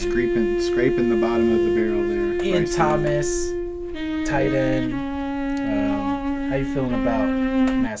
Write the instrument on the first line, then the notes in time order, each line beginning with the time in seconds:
viola
0.00 F4
3.94 D#4
4.90 C#4
6.90 C4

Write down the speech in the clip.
Scraping, scraping the bottom of the barrel there. Ian Bryce Love. Thomas, tight end. Um, how you feeling about Matt